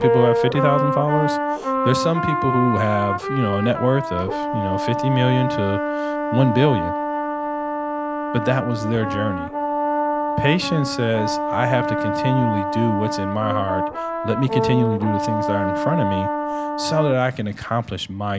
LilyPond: \new Staff \with { instrumentName = "trombone" } { \time 4/4 \tempo 4 = 112 ais4 c'4 d'4 c'4 | f'2 g'4 e'4 | d'1~ | d'1~ |
d'8. cis'4 d'2 cis'16~ | cis'8. d'2.~ d'16~ | d'4 c'8 d'8 e'4 a4 | d'1 | }